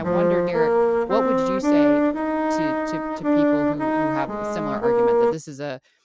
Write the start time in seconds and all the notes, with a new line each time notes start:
0.04 F3
0.53 A#3
1.08 C4
1.62 D4
2.14 D#4
3.22 D4
3.78 D#4
4.27 G#3
4.81 A#3